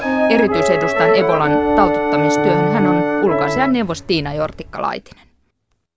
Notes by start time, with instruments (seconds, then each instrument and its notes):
0.00 tuba C4, trombone D#4, horn D#5, trumpet G#5
0.47 tuba C#4, trombone G#4, horn C#5, trumpet E5
0.94 tuba A3, trombone A4
1.19 trombone E4, trumpet F#5
1.28 trumpet G5
1.40 trombone D4, tuba D4, horn A4, trumpet F#5
2.36 tuba D3
2.78 tuba D4
3.25 tuba C#4, trombone E4, trumpet E5